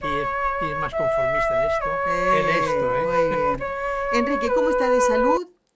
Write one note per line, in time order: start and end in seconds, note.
0.01 0.90 C#5
0.91 1.81 E5
1.81 2.66 C#5
2.66 3.56 B4
3.59 4.48 C#5
4.48 5.37 B4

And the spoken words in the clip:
Y es, y es, más conformista en esto. en esto, ¿eh? Muy bien. Enrique, ¿cómo está de salud?